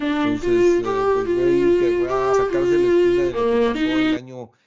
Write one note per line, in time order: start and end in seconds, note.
0.00 0.40 D4
0.42 0.84 F4
0.84 1.25 G4
1.25 2.08 F4
2.08 2.49 G4
2.49 3.33 F4
3.33 3.74 A#3
3.74 4.16 D#4